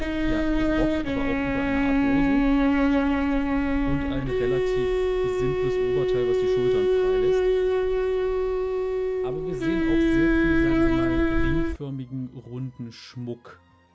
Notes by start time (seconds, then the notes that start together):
0.00 D#4
1.04 C#4
4.27 F#4
9.59 E4